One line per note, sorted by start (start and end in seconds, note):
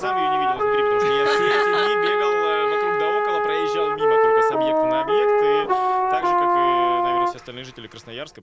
0.00 0.57 F#4
0.58 3.98 G#4
3.98 4.52 A4
4.52 5.07 D#4
5.07 5.64 G#4
5.68 6.22 F#4
6.22 7.35 F4